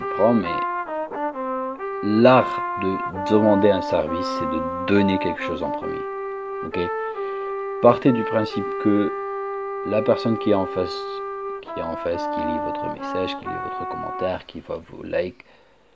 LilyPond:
\new Staff \with { instrumentName = "trombone" } { \time 4/4 \tempo 4 = 134 g'4 f'4 dis'8 d'8 c'4 | g'4 f'2 d'4~ | d'4 c'2 d'4 | c'8 d'8 g'2 a'4 |
g'2 a'4 g'4~ | g'1~ | g'2 e'4 d'4~ | d'4 cis'4 fis'2 | }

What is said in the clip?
le prends, mais l'art de demander un service, c'est de donner quelque chose en premier. Ok? Partez du principe que la personne qui est en face en face, qui lit votre message, qui lit votre commentaire, qui voit vos likes,